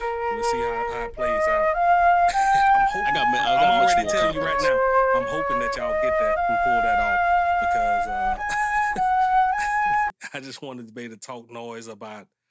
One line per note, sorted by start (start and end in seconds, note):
0.00 1.11 A#4
1.16 1.74 D#5
1.74 2.31 F5
2.32 2.88 G5
2.88 3.45 G#5
3.45 4.03 F5
4.03 4.32 D#5
4.34 4.62 C#5
4.62 5.19 C5
5.19 5.77 C#5
5.78 6.35 D#5
6.36 8.05 F5
8.05 8.34 F#5
8.37 8.94 G#5
8.95 9.51 F#5
9.51 10.09 G#5